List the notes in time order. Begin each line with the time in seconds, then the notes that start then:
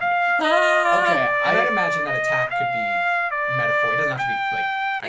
0.00 F5
0.43 D#5
0.84 D5
2.06 D#5
2.50 F5
3.30 D5
4.17 G5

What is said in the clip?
me. Ah! Okay, I, I would imagine that attack could be metaphor. It doesn't have to be like I